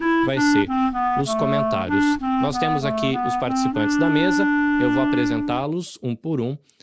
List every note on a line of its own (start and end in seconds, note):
0.00 0.30 E4
0.34 0.65 D4
0.66 0.92 C4
0.92 1.23 B3
1.25 1.86 A3
1.86 2.18 D4
2.18 2.49 C4
2.50 2.80 B3
2.80 3.11 A3
3.11 3.43 B3
3.45 3.72 C4
3.72 5.60 D4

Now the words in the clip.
vai ser os comentários. Nós temos aqui os participantes da mesa, eu vou apresentá-los um por um